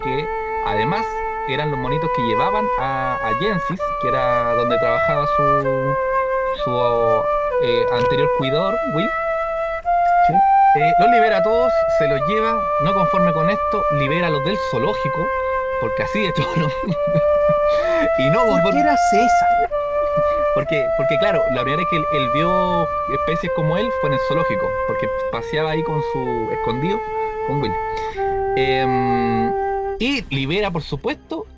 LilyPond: \new Staff \with { instrumentName = "flute" } { \time 4/4 \tempo 4 = 64 a'2 b'4 cis''4 | d''4 e''8 d''8 c''4 d''4 | b'4 e''4. f''8 g''8 f''8 | e''4 d''2 c''4~ |
c''2 d''4 e''4 | f''4 d''4 e''4 d''4~ | d''4 c''2 ais'4 | a'2 g'2 | }